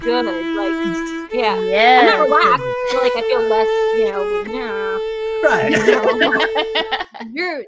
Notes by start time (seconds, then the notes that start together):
0.01 E4
1.29 A4
2.57 B4
3.19 A4
4.13 G#4
4.47 A4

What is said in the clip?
good. Like yeah. yeah. I'm Yeah. not relaxed. I feel like I feel less, you know, nah. Right. You're